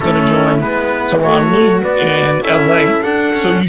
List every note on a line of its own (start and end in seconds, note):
0.00 0.61 A3
0.00 0.59 C#4
0.00 1.21 E4
0.00 0.59 A4
0.59 1.21 G#3
0.59 1.20 B3
0.59 1.21 B4
1.20 1.82 A3
1.20 2.41 F#4
1.20 1.82 A4
1.20 1.82 C#5
1.82 2.42 B3
1.82 2.42 B4
1.82 2.43 D5
2.41 3.02 C#4
2.41 3.02 E4
2.41 3.63 A4
2.41 3.02 E5
3.02 3.33 D4
3.02 3.63 D4
3.02 3.63 F#5
3.33 3.63 C#4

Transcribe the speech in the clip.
going to join Tyronn Lue in LA. So you